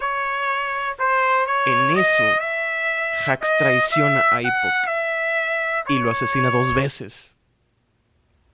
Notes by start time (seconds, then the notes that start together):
0.00 C#5
0.98 C5
1.46 C#5
1.95 D#5
2.40 E5
3.40 D#5
3.90 E5
4.43 F#5
4.86 E5
5.86 C#5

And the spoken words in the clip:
En eso, Hax traiciona a Epoch y lo asesina dos veces.